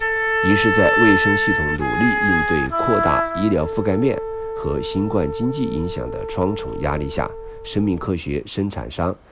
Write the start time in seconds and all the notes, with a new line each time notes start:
0.00 A4
1.79 G#4
2.69 E4
3.57 A4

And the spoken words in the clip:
一是，在卫生系统努力应对扩大医疗覆盖面和新冠经济影响的双重压力下，生命科学生产商